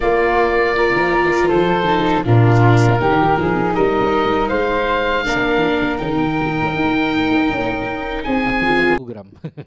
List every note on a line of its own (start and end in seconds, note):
0.00 0.74 A#3
0.00 1.50 A#3
0.00 0.75 F4
0.00 1.48 D5
0.76 1.86 F4
0.76 1.48 A#4
1.48 2.25 F3
1.48 2.23 A4
1.48 2.23 C5
1.86 2.24 D#4
2.24 3.00 A#2
2.24 2.99 D4
2.24 2.99 F4
2.24 3.74 A#4
2.99 3.37 D#3
2.99 5.24 D#4
2.99 3.37 G4
3.38 3.75 F3
3.38 3.75 G#4
3.74 4.50 G3
3.74 4.48 A#4
3.74 4.48 D#5
4.48 5.25 G#3
4.48 5.23 C5
4.48 5.97 F5
5.24 6.00 A#3
5.24 5.98 D4
5.24 8.24 A#4
5.97 6.75 D#3
5.97 8.60 D#4
5.97 8.22 G5
6.75 7.50 D#4
7.50 8.25 C#4
8.24 8.98 C4
8.24 8.98 G#4
8.24 8.98 G#5
8.63 8.98 F4